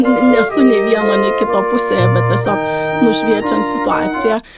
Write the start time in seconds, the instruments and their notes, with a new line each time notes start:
0.00 tuba A#3, trombone F4, horn D5, trumpet F5
0.28 tuba A3
0.48 trombone G4, horn A#4, trumpet D#5
0.55 tuba G3
0.98 tuba A3, trombone F4, horn C5
1.45 tuba A#3, horn A#4, trumpet D5
1.97 tuba A#2
2.44 tuba D#3, trombone D#4, trumpet G5
2.92 tuba D#4
3.39 tuba D4, trombone F4, trumpet A#5
3.89 trombone D#4, tuba D#4, trumpet F#5
4.13 tuba C#4, trombone F4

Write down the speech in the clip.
nesu nei vieno, nei kito pusėje, bet tiesiog nušviečiant situaciją,